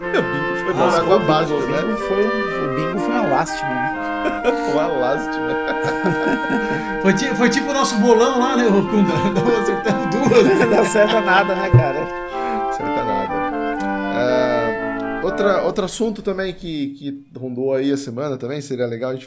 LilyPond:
<<
  \new Staff \with { instrumentName = "flute" } { \time 4/4 \tempo 4 = 122 c''2. d''4~ | d''4 dis''4 f''4 g''4 | f''2 g''2~ | g''1~ |
g''2 a''4 g''4~ | g''4 a''2.~ | a''4 g''4 a''4 g''8 f''8 | g''8 f''8 e''2 d''4 | }
  \new Staff \with { instrumentName = "oboe" } { \time 4/4 a'4. ais'8 c''4 ais'4 | d''4. c''8 ais'8 gis'8 g'4 | c''4 ais'2.~ | ais'1~ |
ais'2 c''4 d''4 | c''1~ | c''2 f''8 e''8 d''8 c''8 | b'4 a'4. g'8 fis'4 | }
  \new Staff \with { instrumentName = "clarinet" } { \time 4/4 f'1 | g'2 f'4 dis'4~ | dis'4 d'4 dis'2~ | dis'1~ |
dis'4 f'2. | e'4 f'2.~ | f'4 g'4 a'4 d'4~ | d'2 cis'4 a4 | }
  \new Staff \with { instrumentName = "bassoon" } { \time 4/4 f4. g8 a4 ais4 | b4 c'4 d'4 dis'4 | gis4 ais4 dis2~ | dis1 |
dis'4 d'4 c'4 ais4 | c'4 f2. | f'4 e'4 d'8 c'8 b8 a8 | g4 a4 a,4 d4 | }
>>